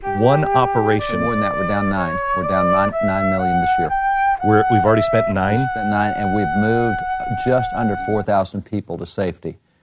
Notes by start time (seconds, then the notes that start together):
0.02 G4
0.98 D5
1.96 C#5
2.41 D5
2.91 E5
3.38 F#5
3.89 G5
4.39 F#5
4.85 E5
5.36 F#5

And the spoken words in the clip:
One operation. More than that, we're down nine. We're down nine, nine million this year. We're, we've already spent nine. Spent nine, and we've moved just under 4,000 people to safety.